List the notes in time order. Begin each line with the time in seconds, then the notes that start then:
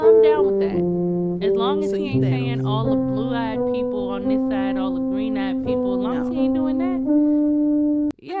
0.01 A3
0.36 G3
0.73 F3
1.40 G3
2.12 C3
2.83 C4
3.53 B3
4.23 C4
5.65 B3
6.35 C4
7.05 D4